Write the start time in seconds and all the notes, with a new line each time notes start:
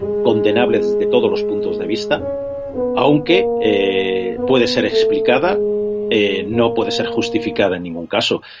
0.00 G#3
2.18 C#4
2.74 B3
3.27 A#3
4.36 B3
4.89 A3
5.42 G#3
6.53 A#3